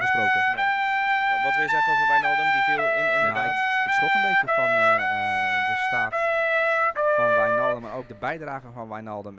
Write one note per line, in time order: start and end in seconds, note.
0.00 0.56 F#5
0.57 1.67 G5
1.67 2.23 A5
2.23 2.77 G5
2.77 3.33 E5
3.35 3.87 F#5
3.87 4.43 G5
4.47 4.98 E5
4.98 6.09 F#5
6.11 6.94 E5
6.95 7.79 D5